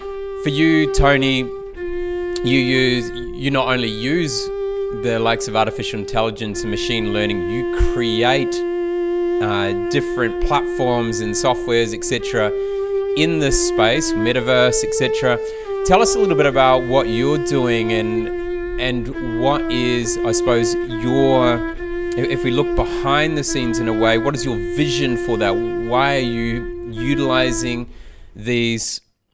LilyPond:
\new Staff \with { instrumentName = "viola" } { \time 4/4 \tempo 4 = 69 g'2 f'2 | g'2.~ g'8 f'8~ | f'1~ | f'2 g'4. f'8 |
e'8 a'4. g'4 f'4~ | f'2 e'4 f'4 | e'4 f'2 e'4 | f'2. e'4 | }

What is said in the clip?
For you, Tony, you use you not only use the likes of artificial intelligence and machine learning, you create uh, different platforms and softwares, etc., in this space, metaverse, etc. Tell us a little bit about what you're doing and and what is, I suppose, your if we look behind the scenes in a way, what is your vision for that? Why are you utilizing these